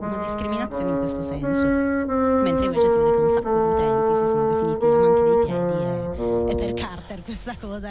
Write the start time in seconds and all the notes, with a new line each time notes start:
0.00 G#3
0.69 C#3
1.41 C#4
2.07 C4
2.73 A#3
3.43 A3
4.79 A#3
5.47 F3
6.15 A#2